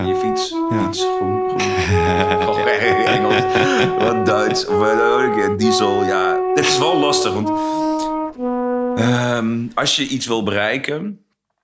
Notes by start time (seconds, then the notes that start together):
0.00 F#4
0.47 E4
0.94 F#4
1.87 G#4
2.78 F#4
4.64 G#4
5.56 F#4
7.38 D#4
8.35 B3